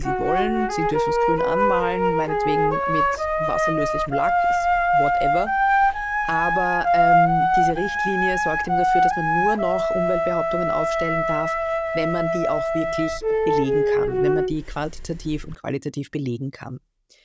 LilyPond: \new Staff \with { instrumentName = "flute" } { \time 4/4 \tempo 4 = 132 fis'4. gis'8 ais'4 b'4 | ais'4 gis'4 cis''4 dis''4~ | dis''4 f''2. | g''4 gis''2 f''4 |
fis''4 gis''2 fis''4 | gis''4 e''2.~ | e''1~ | e''4 a'4 gis'4 fis'4 | }